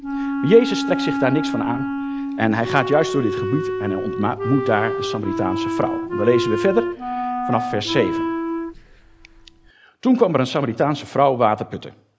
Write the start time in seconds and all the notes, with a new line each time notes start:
0.00 C#4
2.60 F#4
4.36 G4
5.21 E4
6.08 F4
6.96 B3
7.84 E4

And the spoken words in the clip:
Maar Jezus trekt zich daar niks van aan. En hij gaat juist door dit gebied en hij ontmoet daar de Samaritaanse vrouw. En dan lezen we verder vanaf vers 7. Toen kwam er een Samaritaanse vrouw water putten.